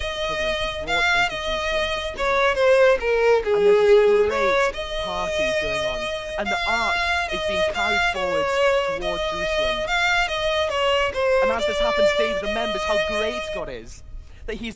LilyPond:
\new Staff \with { instrumentName = "violin" } { \time 4/4 \tempo 4 = 140 dis''2 f''4 dis''4~ | dis''4 cis''4 c''4 ais'4 | gis'2 cis''4 dis''4~ | dis''2. f''4~ |
f''4 dis''4 f''4 cis''4~ | cis''4 dis''2 f''4 | dis''4 cis''4 c''4 d''4~ | d''4 dis''2. | }